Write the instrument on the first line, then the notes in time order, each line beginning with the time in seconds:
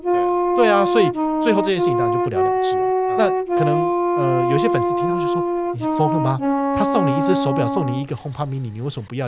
saxophone
0.00 F4
1.12 D#4
1.72 F4
2.29 F#4
3.44 F4
5.76 D#4
6.35 C#4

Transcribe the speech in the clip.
对啊，对啊，所以最后这件事情当然就不了了之啊。那可能呃，有些粉丝听到就说你疯了吗？他送你一只手表，送你一个 HomePod Mini，你为什么不要？